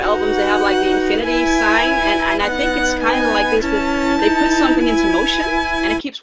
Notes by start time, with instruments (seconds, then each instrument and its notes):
0.00 cello D#4, viola F#4, violin B4 F#5
1.20 viola E4, cello E4, violin G#5
2.39 cello B3, viola D#4, violin F#5
3.00 violin G#5
3.61 cello C#4, viola E4, violin A5
4.19 cello D#4
4.80 cello E4, violin G#5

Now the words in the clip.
albums they have like the infinity sign and, and i think it's kind of like this but they put something into motion and it keeps